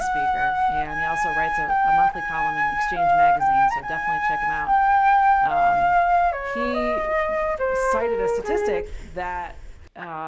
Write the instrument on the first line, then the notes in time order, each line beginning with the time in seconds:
flute
0.00 F#5
0.86 G#5
1.68 G5
2.12 G#5
2.95 F5
3.39 G5
3.69 A#5
3.82 G#5
4.66 G5
5.49 F5
6.32 C#5
6.73 D#5
7.58 C5
7.99 A#4
8.43 G#4